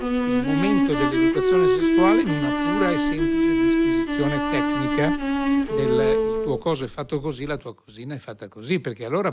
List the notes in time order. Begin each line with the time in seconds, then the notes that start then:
0.00 B3
0.43 C#4
0.92 D4
1.12 E4
1.34 F#4
1.79 E4
2.26 D4
3.17 E4
4.07 D4
5.18 C#4
5.68 A3